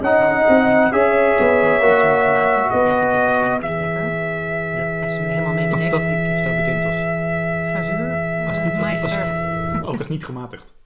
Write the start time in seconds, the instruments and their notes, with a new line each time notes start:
0.00 tuba C#4, trombone D#4, horn D#5, trumpet F#5
0.48 tuba C4
0.91 tuba C#4, trombone G#4, horn C#5, trumpet E5
1.39 tuba B3
1.79 tuba A#3, trombone F#4
2.70 tuba B3, horn B4, trumpet D#5
3.59 tuba E3, trombone G#4, trumpet E5